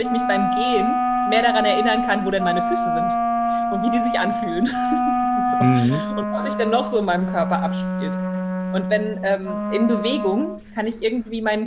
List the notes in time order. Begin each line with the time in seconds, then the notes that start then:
0.00 B3
2.35 A#3
4.68 B3
5.86 G#3
7.07 F#3
9.41 G#3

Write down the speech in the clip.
ich mich beim Gehen mehr daran erinnern kann, wo denn meine Füße sind und wie die sich anfühlen. so. mhm. Und was sich denn noch so in meinem Körper abspielt. Und wenn ähm, in Bewegung kann ich irgendwie meinen